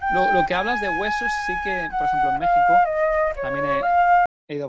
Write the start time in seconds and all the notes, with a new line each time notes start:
0.00 G5
0.49 G#5
1.90 F#5
2.40 F5
2.85 D#5
3.36 C#5
3.82 F5